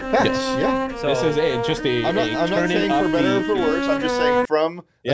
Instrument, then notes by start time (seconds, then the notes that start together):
cello
0.00 C4
0.90 A#3
1.77 D#4
3.58 C#4
4.01 B3